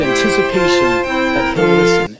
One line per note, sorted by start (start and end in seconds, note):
0.00 0.52 E4
0.00 0.53 G4
0.00 1.31 C5
0.00 0.51 G5
0.52 1.04 F4
0.52 1.05 F4
0.52 1.03 A5
1.03 1.56 C4
1.03 1.57 E4
1.03 1.54 G5
1.33 1.55 A#4
1.55 2.07 F3
1.55 2.07 F4
1.55 2.06 A4
1.55 2.07 F5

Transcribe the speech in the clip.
anticipation that He'll listen